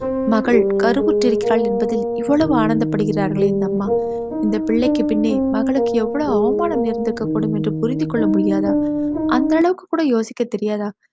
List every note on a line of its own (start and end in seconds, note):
0.00 0.48 C4
0.51 0.96 G3
0.96 1.42 G#3
1.42 2.38 A#3
2.40 3.34 D#3
3.34 3.82 G3
3.86 4.30 A#3
4.30 4.78 D#4
4.82 5.28 D4
5.28 5.76 C4
5.76 6.24 A#3
6.26 6.72 G#3
6.72 7.20 A#3
7.20 8.16 D#3
8.16 8.64 D#4
8.65 9.13 D4
9.14 9.62 D#4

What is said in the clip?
மகள் கருவுற்றிருக்கிறாள் என்பதில் இவ்வளவு ஆனந்தப்படுகிறார்களே இந்த அம்மா. இந்த பிள்ளைக்கு பின்னே மகளுக்கு எவ்வளவு அவமானம் நேர்ந்திருக்க கூடும் என்று புரிந்து கொள்ள முடியாதா? அந்த அளவுக்கு கூட யோசிக்க தெரியாதா?